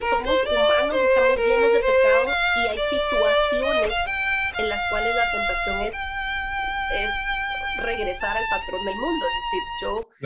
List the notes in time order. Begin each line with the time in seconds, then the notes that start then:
0.00 A#4
0.25 C5
0.45 D5
0.91 C5
1.36 A#4
1.81 C5
2.26 F5
2.76 D5
3.62 D#5
3.89 F5
4.06 G5
4.54 F5
5.92 G5
8.20 A5
8.61 A#5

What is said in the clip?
somos humanos, estamos llenos de pecado y hay situaciones en las cuales la tentación es, es regresar al patrón del mundo, es decir, yo,